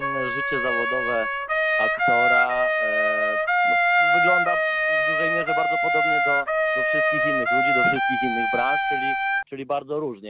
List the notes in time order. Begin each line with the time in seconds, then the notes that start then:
0.00 C#5
1.48 D#5
1.98 F5
2.48 D#5
3.47 F5
4.45 D#5
5.46 F5
6.46 D#5
7.45 F5
7.95 G5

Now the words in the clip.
życie zawodowe aktora e, no, wygląda w dużej mierze bardzo podobnie do, do wszystkich innych ludzi, do wszystkich innych branż, czyli, czyli bardzo różnie.